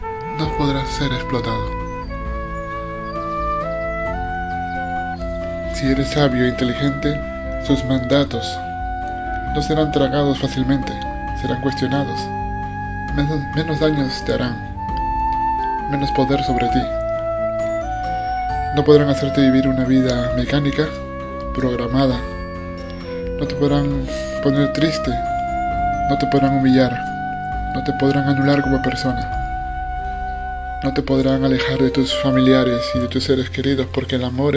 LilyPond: \new Staff \with { instrumentName = "flute" } { \time 4/4 \tempo 4 = 58 a'4 b'4 cis''4 d''8 e''8 | fis''4 e''2. | fis''2 gis''2~ | gis''2~ gis''16 a''4 gis''8 fis''16~ |
fis''16 e''4 fis''4 e''4 dis''8 cis''16~ | cis''2~ cis''16 b'4 dis''8.~ | dis''16 f''4. fis''2~ fis''16~ | fis''2 ais'4 d''4 | }